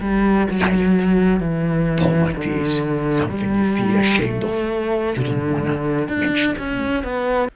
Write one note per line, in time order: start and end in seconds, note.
0.00 0.47 G3
0.50 1.39 F#3
1.39 2.33 E3
2.37 3.28 D3
3.28 4.22 G3
4.22 5.16 A3
5.16 6.08 D3
6.08 6.55 D4
6.58 7.03 C#4
7.03 7.49 B3